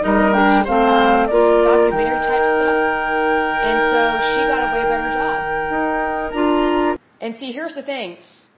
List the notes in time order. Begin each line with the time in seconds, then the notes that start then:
0.00 G3 D#4 A#4 D#5
0.32 D4 G5
0.64 A3 C4 C5 F5
1.26 A#3 F4 A#4 D5
1.90 D#3 D#4 G5
5.70 D#4
6.31 D4 F4 A#5